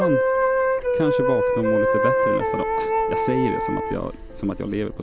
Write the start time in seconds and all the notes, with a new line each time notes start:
0.00 C5
0.83 B4
1.63 C5
2.39 A4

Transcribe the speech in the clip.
man kanske vakna och må lite bättre nästa dag. Jag säger det som att jag, som att jag lever på